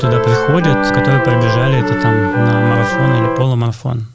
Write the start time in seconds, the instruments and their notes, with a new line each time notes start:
0.00 bassoon A3, oboe E4, clarinet A4, flute C5
0.30 oboe F#4
0.58 bassoon G3, clarinet D4, oboe G4, flute B4
1.15 bassoon E3, clarinet E4, flute C5
1.70 clarinet D4, oboe A4, flute A4
1.77 bassoon F#3
2.31 bassoon G3, oboe G4, flute B4
2.88 bassoon F#3, clarinet E4, flute C5
3.17 bassoon E3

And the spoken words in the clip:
туда приходят, которые пробежали это там на марафон или полумарафон.